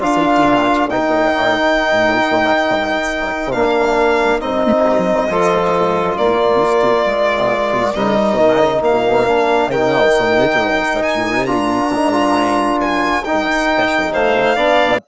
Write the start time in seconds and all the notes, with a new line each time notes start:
0.00 D4 F4 A#4 F5
0.89 D#4 G5
3.51 A#3 D4 F5
4.40 C4 D#4 D#5
5.28 F3 F4 A4
6.16 A#3 A#4 D5
7.05 G#3
7.93 G3 D#4 D#5
8.38 D#3
8.81 A#3 F5
9.27 D4
9.70 D#3 D#4 G5
10.58 D#4
11.02 G#5
11.45 D4 F4 A#5
11.94 D#4
12.12 F4
12.81 G#5
13.24 D#4 G5
14.12 A3 C5 F5
14.55 B3 D4 D5